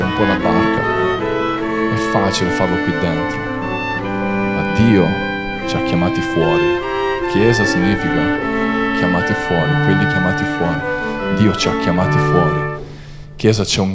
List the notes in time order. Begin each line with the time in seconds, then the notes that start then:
0.00 B3 D#4 F#4 B4
0.19 G#4
0.39 A3 E4 A4 C#5
0.78 G#3 F#4 D#5
1.00 F#3
1.17 G#3 E4 B4 E5
1.59 A3 A4 C#5
2.39 D4 F#5
3.59 F#3 A5
3.98 G3 B4 G5
5.59 C4 E4 C5
6.40 F4 A5
6.79 E4 G4 A#5
7.19 F4 A5
7.57 C#4 E4 A4
7.81 G5
7.98 D4 F#5
8.39 A3 C#4 E5
9.18 D4 F#5
9.58 D3
10.38 D4
10.59 C#4
10.79 B3 B4
11.00 A3
11.18 G3 E5
11.61 A3 C#4 A4
11.98 D3 F#4 D5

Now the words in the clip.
è un po' una barca, è facile farlo qui dentro, ma Dio ci ha chiamati fuori Chiesa significa chiamati fuori, quelli chiamati fuori. Dio ci ha chiamati fuori. Chiesa, c'è un